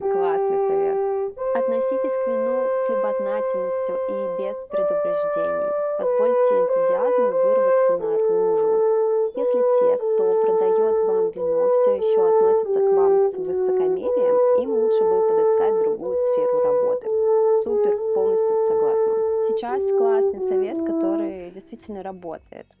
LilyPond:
\new Staff \with { instrumentName = "horn" } { \time 4/4 \tempo 4 = 90 g'2 c''2~ | c''2. d''4~ | d''4 b'4 c''8 b'8 c''4 | a'2 b'4 a'4~ |
a'4 b'4 a'4 g'4 | fis'4 b'4 a'2 | b'4. a'4 gis'8 a'4~ | a'4. g'4 fis'8 e'4 | }